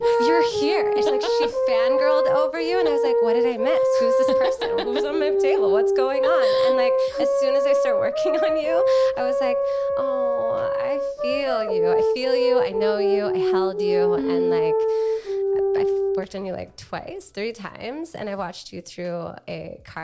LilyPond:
\new Staff \with { instrumentName = "horn" } { \time 4/4 \tempo 4 = 118 ais'4 gis'4. ais'8 c''4~ | c''4 ais'2 c''4~ | c''4 ais'8 gis'8 g'2 | c''2 cis''2 |
dis''4 c''4 cis''2~ | cis''2 d''8 e''8 a'4 | b'4 a'8 g'8 fis'4 gis'4 | a'2 g'2 | }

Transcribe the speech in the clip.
you're here. It's like she fangirled over you. And I was like, what did I miss? Who's this person? Who's on my table? What's going on? And like, as soon as I start working on you, I was like, oh, I feel you. I feel you. I know you. I held you. And mm-hmm. like, I've worked on you like twice, three times, and I watched you through a car